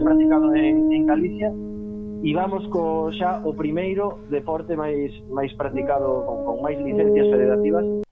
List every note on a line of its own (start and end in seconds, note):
0.00 1.12 D#4
1.12 5.73 G#3
5.73 6.88 C#4
6.89 8.03 G#3